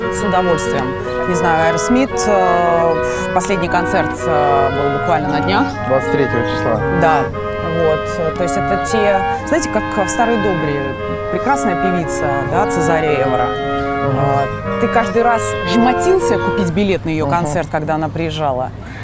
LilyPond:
<<
  \new Staff \with { instrumentName = "flute" } { \time 4/4 \tempo 4 = 115 cis''2 dis''4 e''4 | fis''8 e''8 dis''4 cis''4 b'4 | dis''4 f''4 fis''4 dis''4~ | dis''4 cis''4 dis''2 |
f''4 g''4 gis''2~ | gis''4 dis''4 f''4 cis''4 | fis''2 f''4 dis''4~ | dis''2 f''4 cis''4 | }
  \new Staff \with { instrumentName = "oboe" } { \time 4/4 ais'2 b'2 | cis''4. b'4 ais'8 fis'4 | b'2 ais'4 gis'4~ | gis'4 g'4 c''2 |
cis''2 c''2~ | c''2 cis''4 gis'4 | cis''4 dis''4. cis''8 c''4 | cis''4 c''2 ais'4 | }
  \new Staff \with { instrumentName = "clarinet" } { \time 4/4 fis'2. gis'4 | fis'2. dis'4 | fis'4 gis'4 cis'4 b8 cis'8 | dis'4 cis'4 gis'2~ |
gis'4 ais'4 dis'2~ | dis'4 gis'2 f'4 | cis'4 gis'2. | ais'4 gis'4 f'2 | }
  \new Staff \with { instrumentName = "bassoon" } { \time 4/4 fis2 b8 ais8 gis4 | ais4 b4 fis4 b,4 | b8 ais8 gis4 fis4 gis8 ais8 | b4 ais4 gis2 |
cis'4 ais4 gis2~ | gis2 cis'4 cis4 | ais4 c'4 cis'4 gis4 | g4 gis4 a4 ais4 | }
>>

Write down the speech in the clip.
С удовольствием. Не знаю, Аэросмит, последний концерт э, был буквально на днях. 23 числа. Да, вот, то есть это те, знаете, как в старой добре, прекрасная певица, да, Цезария Эвора. А, Ты каждый раз жмотился купить билет на ее концерт, когда она приезжала.